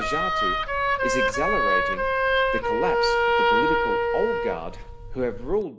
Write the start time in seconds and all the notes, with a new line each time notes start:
0.00 D#5
0.67 C#5
0.98 C5
1.32 C#5
1.96 C5
2.62 A#4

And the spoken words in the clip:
Jato is accelerating the collapse of the political old guard who have ruled